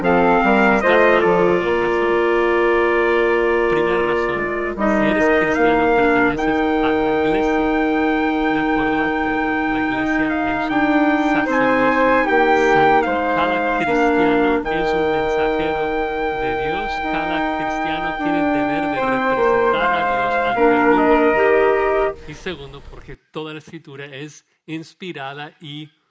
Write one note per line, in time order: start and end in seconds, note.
0.00 0.39 F3
0.00 0.81 C4
0.00 0.43 A4
0.00 0.80 F5
0.43 0.83 G3
0.43 0.82 A#4
0.80 1.23 A3
0.80 4.77 F4
0.80 1.20 C5
0.80 1.20 D#5
1.20 1.63 F3
1.20 1.60 A4
1.20 4.75 D5
1.60 4.35 A#3
1.60 11.46 A#4
4.35 4.74 G#3
4.75 5.15 G3
4.75 5.96 D#4
4.75 5.54 D#5
5.17 5.56 D#3
5.54 6.32 A#3
5.54 6.33 F5
5.96 6.36 D4
6.32 9.87 D#3
6.32 13.86 D#4
6.32 10.28 G5
9.91 10.69 D#4
10.28 10.68 F5
10.69 11.47 D4
10.69 11.48 G5
11.46 12.25 C4
11.46 12.24 C5
11.46 12.27 G#5
12.24 13.06 A#3
12.24 13.03 G4
12.24 13.02 G5
13.02 13.85 G#3
13.02 13.83 C5
13.02 14.60 F5
13.83 14.62 A#3
13.83 14.64 D4
13.83 18.95 A#4
14.62 16.99 D#3
14.62 20.56 D#4
14.62 19.77 G5
17.02 18.18 D#4
18.18 18.97 D4
18.95 19.35 C4
18.95 20.53 C5
19.35 19.75 A#3
19.76 20.54 G#3
19.76 20.96 F5
20.54 21.33 A#3
20.54 21.35 D4
20.54 22.13 A#4
20.96 22.15 D#5
21.33 22.12 D#3
21.33 22.14 G4